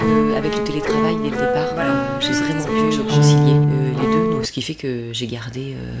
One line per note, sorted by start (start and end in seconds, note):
0.00 0.42 A3
0.42 0.86 G#3
0.88 1.32 A3
1.34 1.77 B3
1.77 2.21 C#4
2.21 2.65 D4
2.67 3.10 A3
3.10 3.99 D3
4.00 4.45 A3